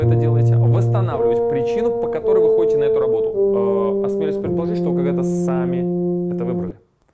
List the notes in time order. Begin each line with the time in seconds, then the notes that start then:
0.00 A#2
1.11 A#3
2.22 A3
3.33 G3
4.44 F3